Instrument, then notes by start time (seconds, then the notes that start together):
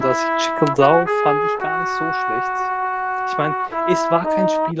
trombone
0.00 E4
0.80 F#4
1.06 G#4
1.60 F#4
3.71 E4
4.23 D#4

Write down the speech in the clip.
dass ich Chickledau fand ich gar nicht so schlecht. Ich meine, es war kein Spiel